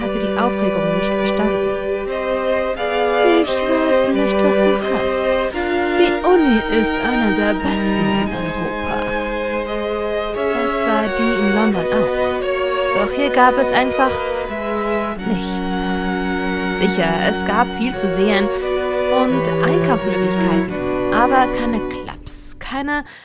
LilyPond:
<<
  \new Staff \with { instrumentName = "violin" } { \time 4/4 \tempo 4 = 87 d''2. dis''4 | f''4 dis''4 d''4 dis''4 | f''4 g''2 ais''4 | gis''2 dis''4 e''4 |
fis''4 dis''4 cis''4 dis''4~ | dis''4 e''4 fis''2~ | fis''2. d''4 | cis''2 b'2 | }
  \new Staff \with { instrumentName = "violin" } { \time 4/4 b'2. c''4 | d''4 c''4 b'4 c''4 | ais'1 | c''2. cis''4~ |
cis''4 b'4 cis''4 b'4~ | b'2 ais'2~ | ais'2 cis''4 b'4~ | b'4 ais'4 fis'2 | }
  \new Staff \with { instrumentName = "viola" } { \time 4/4 g'1 | gis'4 g'2. | f'4 dis'2.~ | dis'2 gis'2 |
fis'1~ | fis'4 gis'4 cis'2~ | cis'2 fis'2 | g'4 fis'8 e'8 d'2 | }
  \new Staff \with { instrumentName = "cello" } { \time 4/4 g2. c'4 | b4 c'4 g4 c'4 | d'4 dis'2 g4 | gis2. cis'4 |
ais4 b4 ais4 b4 | ais4 gis4 fis2~ | fis2 ais4 b4 | e4 fis4 b,2 | }
>>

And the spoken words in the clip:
hatte die Aufregung nicht verstanden. Ich weiß nicht, was du hast. Die Uni ist einer der besten in Europa. Das war die in London auch. Doch hier gab es einfach nichts. Sicher, es gab viel zu sehen und Einkaufsmöglichkeiten, aber keine Clubs, keine,